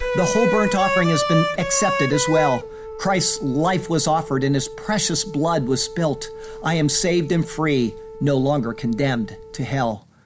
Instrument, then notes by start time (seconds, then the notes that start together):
violin
0.00 B4
0.77 C#5
1.03 D5
1.59 C#5
2.11 B4
2.61 A4